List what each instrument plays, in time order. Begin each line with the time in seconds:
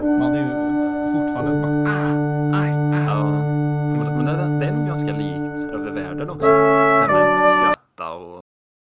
0.00 tuba D4, trombone D4, horn A4, trumpet F#5
1.40 tuba D3
6.39 tuba A3, trombone C#4, trumpet E5
7.07 tuba F#3, trombone D4, trumpet D5